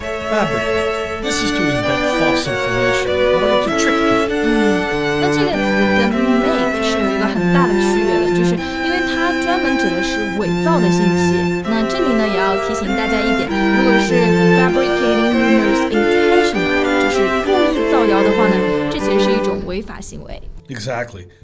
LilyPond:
<<
  \new Staff \with { instrumentName = "violin" } { \time 4/4 \tempo 4 = 98 e''2 fis''4 g''4 | fis''4 d''4 e''4 fis''4~ | fis''4 g''4 e''2 | a''2 g''2~ |
g''4 a''2 e''4~ | e''4 f''4 g''4 a''4 | g''2 f''4 g''8 f''8 | e''8 d''8 c''2 b'4 | }
  \new Staff \with { instrumentName = "violin" } { \time 4/4 cis''2 d''2 | cis''4 b'4 a'2~ | a'4 b'4 g'4 c''4~ | c''1~ |
c''1~ | c''2 ais'4 a'4 | d''4 c''8 ais'8 a'4 g'4~ | g'4 a'2 g'4 | }
  \new Staff \with { instrumentName = "viola" } { \time 4/4 a'2. d'8 e'8 | fis'2 e'4 d'4~ | d'2 c'2 | f'2 e'2~ |
e'4 f'2 g'4~ | g'4 c'4 e'4 f'4~ | f'4 e'4 f'4 d'4 | c'8 d'8 e'4 d'2 | }
  \new Staff \with { instrumentName = "cello" } { \time 4/4 a2 d'4 b4 | ais4 b4 cis'4 d'4 | d4 g4 c'8 b8 a8 g8 | f8 g8 a8 f8 c'2~ |
c'4 f2 c'4 | ais4 a4 g4 f4 | ais4 c'4 d'4 b4 | c'8 b8 a8 g8 fis8 d8 g4 | }
>>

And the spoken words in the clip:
Fabricate. This is to invent false information in order to trick people. 嗯，那这个词跟 make 是有一个很大的区别的，就是因为它专门指的是伪造的信息。那这里呢，也要提醒大家一点，如果是 fabricating rumors intentionally，就是故意造谣的话呢，这其实是一种违法行为。Exactly.